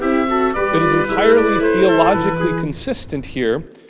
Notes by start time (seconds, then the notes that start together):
0.00 C4 E4 G4 E5
0.27 F#4 A4
0.53 G3 G4 B4 D5
0.81 F4
1.07 G#3 E4 E5
1.36 D5
1.59 A3 C5
1.87 A4
2.12 E3 B4
2.39 G#4